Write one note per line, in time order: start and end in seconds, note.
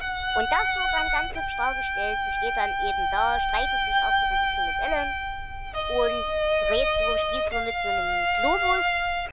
0.00 1.32 F#5
1.34 5.73 G5
5.73 7.50 D#5
7.51 9.27 F5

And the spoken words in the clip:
Und das wird dann ganz hübsch dargestellt. Sie steht dann eben da, streitet sich erst noch ein bisschen mit Ellen und dreht so, spielt so mit so einem Globus.